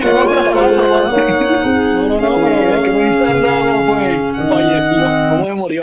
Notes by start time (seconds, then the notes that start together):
0.00 A#3 F4 C#5 F#5
0.27 G#5
0.54 G#3 C5 F#5
1.09 A#3 D#4 C#5
1.63 C4 G#4
2.17 C#4 F5
3.27 C#3
4.33 D#3 D#5 F#5
4.93 C4